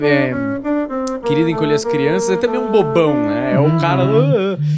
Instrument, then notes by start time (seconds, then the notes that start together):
bassoon
0.00 D4
0.29 C#4
0.63 D4
0.88 C4
1.22 A#3
1.50 A3
1.83 A#3
2.45 A3
3.02 D4
3.62 E4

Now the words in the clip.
É, Querido Encolher as Crianças é também um bobão, né? É o cara. Uhum. "Ah", ah".